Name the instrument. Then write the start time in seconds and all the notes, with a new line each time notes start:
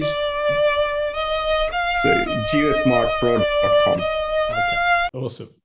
violin
0.01 D5
1.13 D#5
1.72 F5
2.26 D#5
3.38 D5
3.98 D#5
4.53 F5